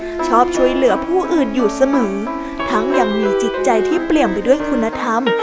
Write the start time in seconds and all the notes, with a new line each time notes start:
0.00 F4
0.89 C#4
2.67 F#4
3.09 G4
3.53 F#4
3.96 E4
4.42 D4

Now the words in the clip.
ชอบช่วยเหลือผู้อื่นอยู่เสมอทั้งยังมีจิตใจที่เปลี่ยนไปด้วยคุณธรรม